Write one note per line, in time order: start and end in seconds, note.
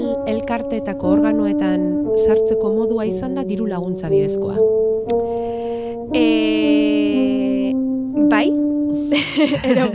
0.00 1.02 C#4
1.02 2.04 D4
2.04 3.04 A3
3.04 4.06 F#3
4.08 4.54 G3
4.54 5.05 A3
5.06 6.08 A#3
6.10 6.61 D#4
6.61 7.11 D4
7.11 8.13 C4
8.13 9.13 D4